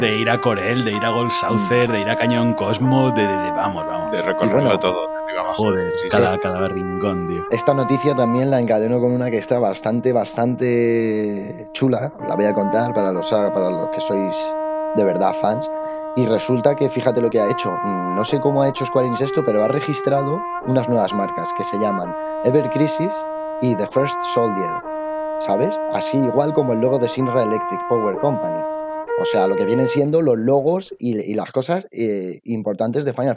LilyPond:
\new Staff \with { instrumentName = "trombone" } { \time 4/4 \tempo 4 = 64 g'4 f'4 dis'4 d'4 | dis'2 ais'8 gis'8 g'4 | f'4 dis'2.~ | dis'4 d'4 dis'2~ |
dis'2~ dis'8 f'4 dis'8 | f'8 g'4 f'8 dis'8 f'4 dis'8~ | dis'4. f'4 dis'4.~ | dis'4 f'4 dis'4 ais'4 | }